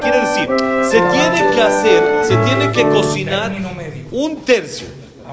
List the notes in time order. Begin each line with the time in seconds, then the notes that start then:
0.00 B3 D4 D5 G5
0.47 C4 G4 C5 E5
0.90 F3 F4 A5
1.17 E4
1.37 G3 D4 B4
1.62 G5
1.83 A3 A4 F#5
2.28 A2 C#4 E5
2.52 G4
2.72 D3 A3 F#4 D5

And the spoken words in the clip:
Quiere decir, se tiene que hacer, se tiene que cocinar un tercio